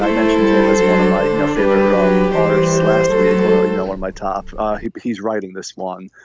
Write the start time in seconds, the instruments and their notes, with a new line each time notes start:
0.00 cello A3, viola E4, violin A4 C5
0.39 cello G3
0.77 cello F#3, viola D4
1.17 cello D3
1.55 cello G3, violin G4 B4
1.93 cello F#3
2.31 cello E3, viola G3, violin C5
3.07 cello F#3, viola A3, violin A4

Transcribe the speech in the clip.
I mentioned him as one of my you know favorite um, artists last week. One of you know one of my top. Uh, he, he's writing this one.